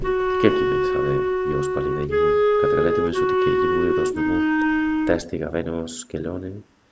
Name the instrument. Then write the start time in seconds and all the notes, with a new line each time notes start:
clarinet
0.02 F#4
2.08 G#4
3.11 F#4
4.12 D#4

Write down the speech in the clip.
patikėkime save jos palydėjimui, kad galėtume su tikėjimu ir dosnumu tęsti gavėnios kelionę,